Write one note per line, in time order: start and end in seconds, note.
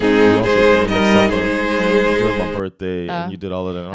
0.00 0.43 G#2
0.00 0.42 C4
0.00 0.42 D#4
0.00 0.43 G#4
0.42 0.88 G#3
0.42 2.60 D#4
0.42 0.85 G#4
0.42 0.87 C5
0.88 1.30 G3
0.88 1.28 A#4
0.88 1.30 D#5
1.28 2.60 G#3
1.28 2.58 G#4
1.28 2.60 C5